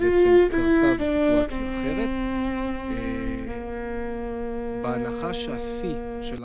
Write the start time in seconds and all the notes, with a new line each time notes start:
0.00 F4
0.51 E4
0.98 D4
1.49 C4
3.46 A#3